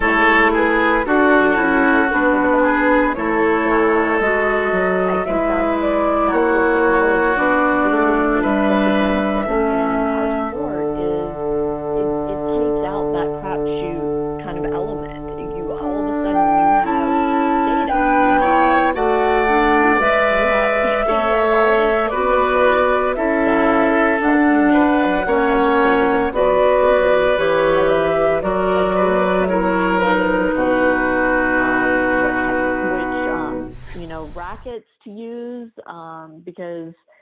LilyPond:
<<
  \new Staff \with { instrumentName = "flute" } { \time 4/4 \tempo 4 = 57 cis''8 b'8 a'4 b'4 cis''4 | dis''4 e''8 d''8 cis''4 d''4 | e''2 fis''2~ | fis''2.~ fis''8 g''8 |
a''4 g''4 fis''4 e''4~ | e''4 d''4 e''4 fis''4~ | fis''4 d''4 cis''8 e''8 d''4 | cis''8 b'2.~ b'8 | }
  \new Staff \with { instrumentName = "oboe" } { \time 4/4 a'8 gis'8 fis'4. gis'8 a'4~ | a'4 b'4 fis'2 | b'4 a'2.~ | a'1~ |
a'4 b'8 cis''8 d''2 | cis''4 b'4 a'4. b'8 | cis''4 b'2 ais'8 b'8 | ais'4 fis'2. | }
  \new Staff \with { instrumentName = "clarinet" } { \time 4/4 e'4 fis'8 e'8 d'4 e'4 | fis'4 e'2 d'4~ | d'4 cis'4 d'2~ | d'1 |
e'4 d'8 e'8 fis'8 d'8 b'4 | a'4 fis'4 e'4 d'4 | cis'4 fis'4 g'4 fis'4 | e'8 dis'2.~ dis'8 | }
  \new Staff \with { instrumentName = "bassoon" } { \time 4/4 a4 d'8 cis'8 b4 a4 | gis8 fis8 gis4 ais4 b8 a8 | g4 a4 d2~ | d2. d'4 |
cis'4 b4 a4 gis4 | a4 b4 cis'4 d'4 | ais4 b4 e4 fis4~ | fis4 b,2. | }
>>